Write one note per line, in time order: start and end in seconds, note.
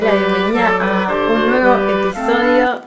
0.00 0.53 G3
0.00 0.52 G4
0.00 0.53 B4
0.00 2.12 D5
0.52 1.06 F#3
0.52 1.06 A4
0.52 0.80 A4
0.80 1.07 B4
1.06 1.60 D3
1.06 1.32 G4
1.06 1.61 C5
1.32 1.59 F#4
1.60 2.14 G3
1.60 2.13 G4
1.60 2.15 B4
2.12 2.39 A3
2.12 2.40 C4
2.12 2.67 A4
2.12 2.66 F5
2.39 2.66 B3
2.39 2.67 D4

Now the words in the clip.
la bienvenida a un nuevo episodio